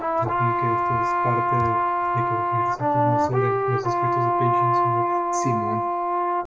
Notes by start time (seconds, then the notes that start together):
0.00 E4
0.28 F4
2.79 D4
3.32 G4
3.84 F4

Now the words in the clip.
Entonces, como que esto es parte de, de que la gente sepa más sobre los escritos de Patience Worth. Simón.